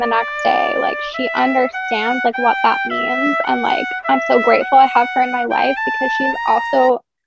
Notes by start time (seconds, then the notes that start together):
0.00 D5
1.13 E5
1.73 F#5
2.32 G5
2.90 E5
3.44 F#5
4.03 E5
4.60 F#5
5.50 G5
5.76 A5
6.33 A#5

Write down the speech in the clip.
the next day. Like she understands like what that means. And like i'm so grateful i have her in my life because she's also